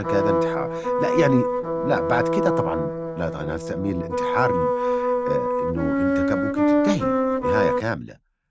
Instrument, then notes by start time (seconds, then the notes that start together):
bassoon
0.02 E3
0.81 B3
1.62 E3
4.09 B3
5.75 C#4
6.55 D4
6.99 C4
7.40 B3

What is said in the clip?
هكذا انتحار. لا يعني لا بعد كده طبعا لا أنا أسميه الانتحار آه إنه أنت كان ممكن تنتهي نهاية كاملة.